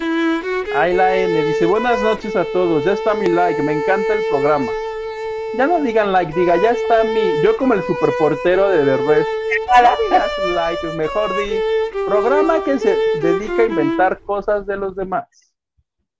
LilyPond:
\new Staff \with { instrumentName = "violin" } { \time 4/4 \tempo 4 = 136 e'4 fis'8 gis'8 a'2 | b'4 a'2.~ | a'1~ | a'2~ a'16 b'4 a'8.~ |
a'4~ a'16 b'2 a'8.~ | a'2 d''2~ | d''4 cis''4 a'4 g'4~ | g'4 a'4 g'8 f'8 e'4 | }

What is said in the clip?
Ahí la N dice, buenas noches a todos, ya está mi like, me encanta el programa. Ya no digan like, diga, ya está mi, yo como el superportero de Derbez. No digas like, mejor di, programa que se dedica a inventar cosas de los demás.